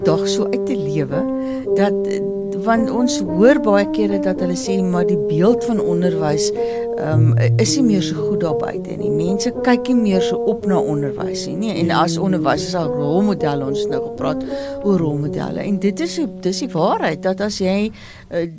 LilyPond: \new Staff \with { instrumentName = "tuba" } { \time 4/4 \tempo 4 = 110 g2 c'4 g4~ | g4 c'8 d'8 dis'8 d'8 dis'8 d'8 | c'8 ais8 gis4 ais8 gis8 g8 gis8 | ais4 ais,4 dis4 gis8 ais8 |
fis8 gis8 ais8 b4 ais4 gis8~ | gis8 fis4 e4 dis8 fis8 b8~ | b8 ais8 gis8 ais8 c'8 cis'4 cis8 | fis1 | }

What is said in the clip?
dag so uit te lewe dat want ons hoor baie kere dat hulle sê maar die beeld van onderwys ehm um, is nie meer so goed daar buite nie. Mense kyk nie meer so op na onderwys nie. nie. En as onderwysers al rolmodelle ons nou gepraat oor rolmodelle en dit is dis die waarheid dat as jy uh,